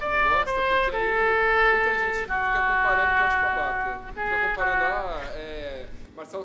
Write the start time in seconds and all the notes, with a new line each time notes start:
0.00 D5
0.46 C5
0.92 A4
2.28 F#4
4.16 G#4
4.58 F#4